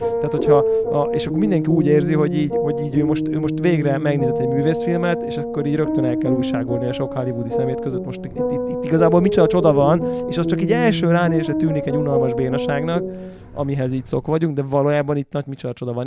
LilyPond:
\new Staff \with { instrumentName = "tuba" } { \time 4/4 \tempo 4 = 144 ais4 a4 ais4 dis4 | f2 ais4 dis4~ | dis2 ais2~ | ais2 dis'4 c'4 |
cis'2 ais4 fis4 | b4. a8 gis8 a8 gis8 e8 | b4 e2 e'8 dis'8 | cis'8 b8 ais4 b4 fis4 | }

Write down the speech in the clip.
Tehát, hogyha, a, és akkor mindenki úgy érzi, hogy így, hogy így ő, most, ő most végre megnézett egy művészfilmet, és akkor így rögtön el kell újságolni a sok hollywoodi szemét között. Most itt, itt, itt, igazából micsoda csoda van, és az csak így első ránézésre tűnik egy unalmas bénaságnak, amihez így szok vagyunk, de valójában itt nagy micsoda csoda van.